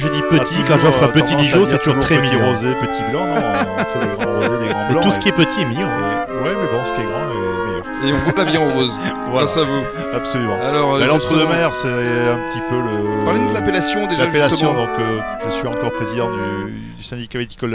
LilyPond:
<<
  \new Staff \with { instrumentName = "flute" } { \time 4/4 \tempo 4 = 115 d''4 e''4 fis''2 | g''4 a''8 g''8 f''4 e''4 | d''4 g''4 gis''4 g''8 f''8 | dis''4 f''8 dis''8 cis''4 c''4 |
ais'4 gis'4 dis''4 e''4 | fis''4 dis''2 gis''4~ | gis''4 a''4 fis''4 a''4 | fis''4 e''4 d''8 cis''4. | }
  \new Staff \with { instrumentName = "oboe" } { \time 4/4 a'2. d''4~ | d''4 e''4. d''8 c''4 | ais'2 c''4 d''4 | c''2 ais'4 gis'4 |
g'4 dis'4 c''4 cis''4~ | cis''4 b'2.~ | b'4 a'2. | d''4. cis''8 b'4 ais'4 | }
  \new Staff \with { instrumentName = "clarinet" } { \time 4/4 fis'4 e'4 d'4 a'4 | b'4 a'2~ a'8 g'8 | f'4 dis'2 d'4 | g'4 f'2 dis'4~ |
dis'8 cis'8 c'4 gis'2 | fis'2. e'4~ | e'2 d'4. e'8 | fis'4 b8 cis'8 d'8 e'8 fis'4 | }
  \new Staff \with { instrumentName = "bassoon" } { \time 4/4 d'4 cis'4 d'4. cis'8 | b4 cis'4 d'4 a4 | ais4 dis'8 d'8 c'4 b4 | c'8 ais8 a4 ais4 c'8 cis'8 |
dis'8 dis8 gis2 cis'4 | ais4 b2 e4 | e'4 cis'4 d'4. cis'8 | b8 a8 gis8 ais8 b4 fis4 | }
>>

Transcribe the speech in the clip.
je dis petit, quand j'offre petit Dijon, c'est toujours très petit mignon. rosé, petit blanc, non, on fait des grands rosés, des grands blancs. tout ce qui est petit est mignon. Et, ouais, mais bon, ce qui est grand est meilleur. Et on voit la vie en rose. voilà. Grâce à vous. Absolument. Alors, l'entre-deux-mer, c'est un petit peu le Parlez-nous de l'appellation déjà. L'appellation, donc euh, je suis encore président du, syndicat viticole de